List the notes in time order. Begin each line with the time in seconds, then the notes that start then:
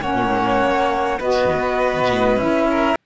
0.00 A#3 C#4 C#5 F#5
1.18 B3 F#4 B4 D#5
2.36 C#4 E4 E5
2.70 A#4